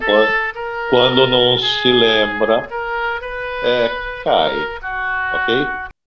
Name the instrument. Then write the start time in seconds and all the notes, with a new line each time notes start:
oboe
0.00 A4
0.55 A#4
1.61 G#4
2.70 A#4
3.21 B4
4.26 A#4
4.82 F#4